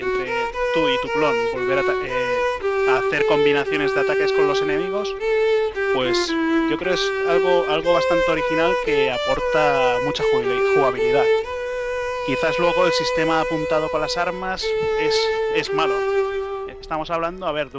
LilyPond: \new Staff \with { instrumentName = "violin" } { \time 4/4 \tempo 4 = 115 fis'8 ais'8 b'4 ais'4 fis'4 | b'4 g'4 a'4 g'4~ | g'2 a'4 g'8 f'8 | e'4 g'2 c''4 |
b'4 a'8 d''8 b'4. a'8 | g'4 a'4 b'2~ | b'1 | a'2 g'2 | }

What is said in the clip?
entre tú y tu clon volver a, eh, a hacer combinaciones de ataques con los enemigos, pues yo creo es algo, algo bastante original que aporta mucha jugabilidad. Quizás luego el sistema apuntado con las armas es, es malo. Estamos hablando, a ver, de